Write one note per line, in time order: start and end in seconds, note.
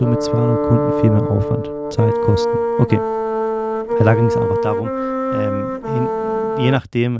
0.00 1.94 D3
1.96 2.87 A#3
2.87 3.84 A3
3.87 4.83 A#3
4.83 5.79 C4
5.82 6.77 A3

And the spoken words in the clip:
du mit 200 Kunden viel mehr Aufwand, Zeit, Kosten. Okay. Da ging es einfach darum, ähm, in, äh, je nachdem,